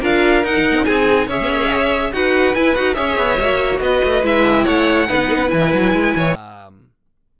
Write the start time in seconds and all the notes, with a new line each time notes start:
0.00 D4 F4 A#4 F5
0.43 D#4 F#5
0.84 C4 G#4 G#5
1.26 C#4 G#4 C#5 E5
2.12 D#4 F#4 B4 F#5
2.54 E4 G#5
2.75 D#4 F#4 F#5
2.93 C#4 G#4 C#5 E5
3.17 B3
3.40 A#3 F#4
3.80 B3 B4 D#5
4.04 A3
4.22 G#3 E4 E5
4.64 A3 C#5 F#5
5.07 B3 D#4 B4
5.46 E3 E4 G#5
5.73 F#3
5.92 G#3
6.16 E3 C#5